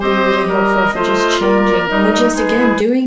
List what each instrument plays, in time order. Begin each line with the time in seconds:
0.00 bassoon C4, clarinet G4, oboe C5, flute D#5
0.48 bassoon G3, oboe A#4
0.94 bassoon A3, clarinet F4, oboe C5
1.39 bassoon A#3, oboe A#4, flute D5
1.88 bassoon G3, clarinet D#4, flute D#5
2.32 bassoon G#3, oboe G#4, flute B4
2.56 clarinet E4